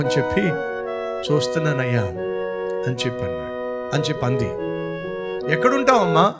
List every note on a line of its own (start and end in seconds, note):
0.00 0.44 B3
0.00 0.43 D#4
0.00 0.41 B4
0.00 0.84 F#5
0.41 1.24 A#3
0.41 0.64 C#4
0.41 1.26 C#5
0.66 4.16 F#4
0.84 1.27 E5
1.24 2.09 B3
1.24 2.11 B4
1.24 2.13 D#5
2.14 2.96 F#3
2.14 2.95 A#4
2.14 2.98 C#5
2.95 3.91 B3
2.95 4.97 B4
2.95 4.56 D#5
3.94 4.15 A#3
4.16 4.37 G#3
4.16 5.01 G#4
4.37 4.57 F#3
4.56 5.00 E3
4.56 5.41 C#5
5.01 5.40 F#3
5.01 5.86 F#4
5.01 5.43 A#4
5.40 5.83 B3
5.40 6.24 B4
5.40 5.84 D#5
5.84 6.05 A#3
5.84 6.24 G#4
5.84 6.24 F5
6.05 6.24 G#3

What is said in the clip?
అని చెప్పి చూస్తున్నానయ్యా అని చెప్పి అన్నాడు. అని చెప్పి అంది. ఎక్కడుంటావమ్మా?